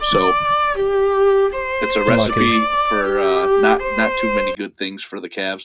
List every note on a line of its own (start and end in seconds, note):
0.00 0.75 D5
0.75 1.51 G4
1.52 2.28 C5
2.28 3.04 D5
3.04 3.79 G4
3.79 4.55 C5